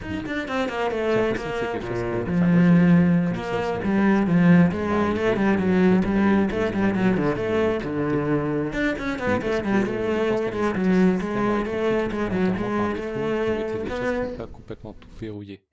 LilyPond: \new Staff \with { instrumentName = "cello" } { \time 4/4 \tempo 4 = 134 dis'8 d'8 c'8 ais8 a4 ais4 | ais,4 f2~ f8 ais8~ | ais8 g4 f4 gis4 a8 | g8 fis4 g4 a8 g8 fis8 |
d8 a4 d2 d'8 | cis'8 b8 a8 g8 a4. gis8 | fis4 gis4 a4 gis8 fis8 | gis4 a2 b4 | }